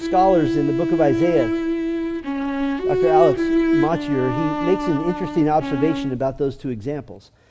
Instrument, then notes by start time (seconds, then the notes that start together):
viola
0.00 E4
2.24 C#4
2.79 F#4
3.36 E4
3.90 D4
5.59 C#4